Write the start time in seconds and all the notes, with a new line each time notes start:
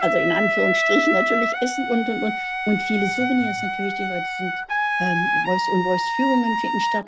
0.00 E5
1.53 F#5
4.68 G#5
5.45 A#5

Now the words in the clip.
also in Anführungsstrichen natürlich essen und, und, und. Und viele Souvenirs natürlich. Die Leute sind, ähm, Wolfs- und Wolfsführungen finden statt